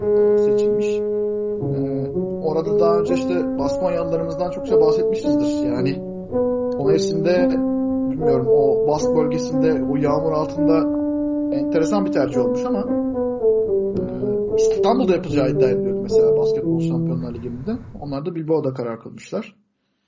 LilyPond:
\new Staff \with { instrumentName = "tuba" } { \time 4/4 \tempo 4 = 112 gis2. cis4 | fis4 gis8. c'4 cis'4~ cis'16~ | cis'8. a4 d'4 fis4 b16~ | b8. g4 c'4. ais8 a16~ |
a8. b4 c'4 cis'4 d'16~ | d'2. b4 | c'8 b8 a8 g8 fis8 gis8 a8 g8 | fis8 d8 g4 a4 e4 | }